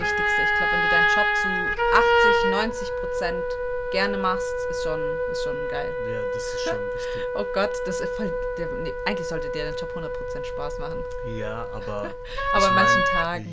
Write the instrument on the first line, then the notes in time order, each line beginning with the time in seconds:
oboe
0.00 G#4
1.77 A#4
2.65 B4
12.36 C#5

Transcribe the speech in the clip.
Wichtigste. Ich glaube, wenn du deinen Job zu 80, 90 Prozent gerne machst, ist schon, ist schon geil. Ja, das ist schon wichtig. oh Gott, das ist voll, der, nee, eigentlich sollte dir dein Job 100% Spaß machen. Ja, aber. aber in manchen Tagen.